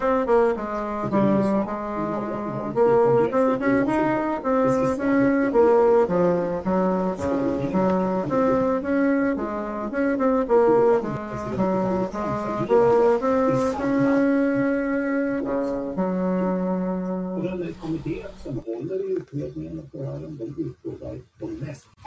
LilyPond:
\new Staff \with { instrumentName = "bassoon" } { \time 4/4 \tempo 4 = 109 c'8 ais8 gis4 g4 gis4~ | gis4 ais4 c'8 cis'8 dis'4 | c'4 cis'4 ais4 f4 | fis4 cis4 fis4 c'4 |
cis'4 gis4 cis'8 c'8 ais4 | gis4 fis4 gis4 ais4 | c'4 cis'2. | cis4 fis2. | }